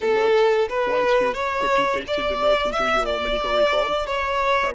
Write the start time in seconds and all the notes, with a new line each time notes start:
0.01 A4
0.69 B4
1.33 C#5
2.07 D5
2.72 E5
3.05 D5
4.06 C#5